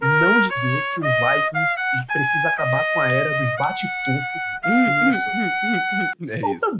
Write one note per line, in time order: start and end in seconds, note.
0.01 0.49 A#4
0.49 1.00 C#5
1.01 1.52 D#5
1.54 1.76 F5
1.76 2.02 F#5
2.08 2.57 G#5
2.57 3.57 D#5
3.57 4.59 F#5
4.62 5.12 F5
5.12 6.13 F#5